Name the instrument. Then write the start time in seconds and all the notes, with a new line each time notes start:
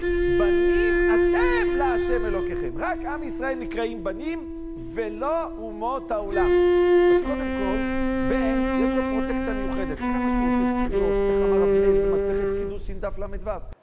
viola
0.00 F4
2.69 E4
6.33 F4
7.22 C4
9.99 B3
10.90 G3